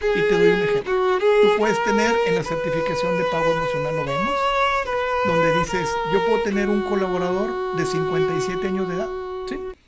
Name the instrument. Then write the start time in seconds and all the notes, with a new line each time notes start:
violin
0.01 G#4
0.86 F#4
1.20 G#4
1.60 A#4
2.44 B4
4.07 C#5
4.85 B4
5.66 A#4
6.52 F#4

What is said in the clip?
Y te doy un ejemplo. Tú puedes tener en la certificación de pago emocional, lo vemos, donde dices, yo puedo tener un colaborador de 57 años de edad, ¿sí?